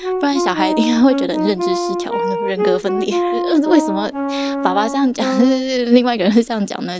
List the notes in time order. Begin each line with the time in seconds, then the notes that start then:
0.00 F#4
0.31 F4
0.52 D#4
1.04 C#4
1.30 D#4
1.55 F4
2.08 A#4
2.54 G#4
2.82 F#4
3.07 F4
3.59 D#4
4.09 C#4
5.16 C4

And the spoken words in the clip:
不然小孩应该 会觉得认知失调、人格分裂。为什么爸爸这样讲，另外一个人是这样讲呢？